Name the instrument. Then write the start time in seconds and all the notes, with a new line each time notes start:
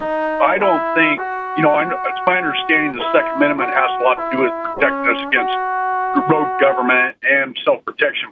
trombone
0.00 D#4
0.62 E4
1.18 F#4
2.99 E4
3.58 F#4
4.17 E4
4.79 C#4
5.35 F#4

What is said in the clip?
I don't think you know. I, it's my understanding the Second Amendment has a lot to do with protecting us against rogue government and self-protection.